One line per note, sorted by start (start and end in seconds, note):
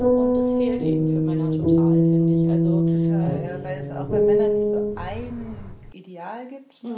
0.00 0.80 B3
0.80 1.62 D#3
1.63 3.27 E3
3.27 4.09 C#3
4.10 4.92 G#3